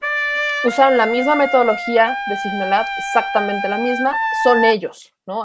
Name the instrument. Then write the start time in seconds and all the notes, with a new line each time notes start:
trumpet
0.02 D5
0.67 F5
2.04 G5
4.10 A5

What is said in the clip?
usaron la misma metodología de Signalab, exactamente la misma, son ellos, ¿no?